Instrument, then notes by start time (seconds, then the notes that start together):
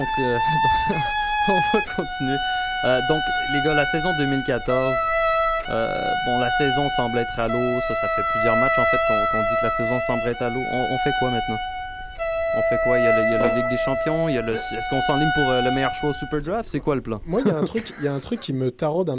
violin
0.00 A5
0.92 G#5
1.86 F#5
4.68 E5
5.64 F#5
7.48 E5
10.32 F#5
12.18 E5
14.52 F#5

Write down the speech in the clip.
euh, on va continuer. Euh, donc, les gars, la saison 2014, euh, bon, la saison semble être à l'eau. Ça, ça fait plusieurs matchs en fait qu'on dit que la saison semble être à l'eau. On, on fait quoi maintenant? On fait quoi? Il y a, le- il y a la Ligue des Champions. Il y a le. Est-ce qu'on s'enligne pour euh, le meilleur choix au Super Draft? C'est quoi le plan? Moi, il y a un truc, il y a un truc qui me taraude un